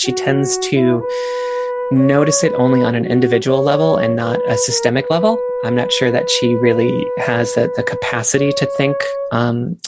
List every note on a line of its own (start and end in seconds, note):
0.03 0.74 F#4
0.74 0.99 E4
0.99 1.96 B4
1.96 2.45 C#5
2.45 2.94 B4
2.95 3.44 F#4
3.46 4.19 C#5
4.21 4.68 B4
4.68 4.93 A#4
4.93 8.34 B4
8.34 9.32 C#5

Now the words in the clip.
she tends to notice it only on an individual level and not a systemic level. I'm not sure that she really has the, the capacity to think um,